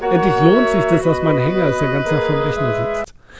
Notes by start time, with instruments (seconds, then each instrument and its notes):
0.00 bassoon A#3, clarinet F#4, oboe C#5, flute F#5
0.52 flute E5
1.01 bassoon B3, oboe B4, flute D#5
2.04 bassoon A#3, clarinet G#4
2.55 bassoon G#3, flute E5